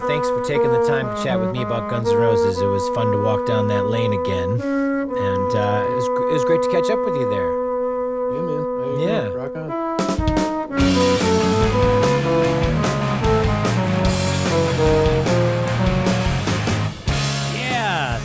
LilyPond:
\new Staff \with { instrumentName = "bassoon" } { \time 4/4 \tempo 4 = 118 b4 ais4 gis8 fis8 gis4 | ais4 b2.~ | b4 cis'4 b2~ | b1~ |
b2. e'4 | dis'4 cis'8 b8 a4 b4 | e4 gis4 a8 gis8 fis4~ | fis8 e8 dis4 f4 fis4 | }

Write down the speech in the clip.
thanks for taking the time to chat with me about Guns N' Roses. It was fun to walk down that lane again, and uh, it was it was great to catch up with you there. Yeah, man. Yeah. Rock on. Ah,